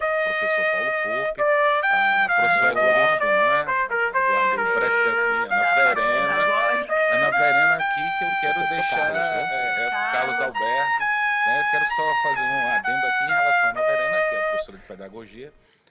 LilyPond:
\new Staff \with { instrumentName = "trumpet" } { \time 4/4 \tempo 4 = 131 dis''2. d''4 | g''4 f''4 dis''4 d''4 | c''8 ais'8 c''4 ais'2 | f''4 d''2 dis''4 |
f''4 g''2. | fis''2. ais''4 | gis''2 ais''4 gis''4 | fis''4 f''4 dis''2 | }